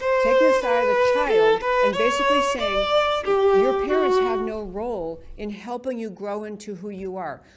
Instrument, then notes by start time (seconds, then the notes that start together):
violin
0.00 C5
0.62 B4
1.28 A4
1.61 B4
1.93 C#5
2.59 D5
3.24 G4
3.88 F#4